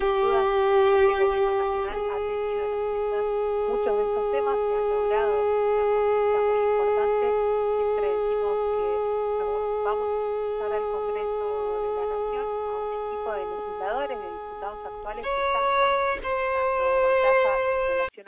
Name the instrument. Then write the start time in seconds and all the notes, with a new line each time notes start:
violin
0.00 G4
1.92 G#4
15.23 C#5
16.23 C5